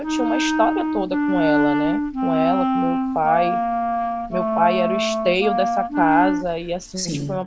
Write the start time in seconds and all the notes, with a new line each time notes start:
0.00 D#4
1.07 D4
2.11 C4
3.22 A#3
4.29 A3
5.37 A#3
5.89 D4